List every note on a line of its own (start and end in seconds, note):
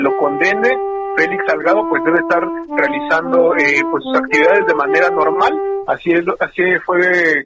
0.00 1.58 G4
1.58 2.65 E4
2.65 3.19 D4
3.20 3.47 C4
3.48 3.73 D4
3.73 3.99 E4
4.02 4.28 C4
4.28 4.81 A4
4.81 5.88 G4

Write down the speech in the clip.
lo condene, Félix Salgado pues debe estar realizando eh, pues sus actividades de manera normal, así es, así fue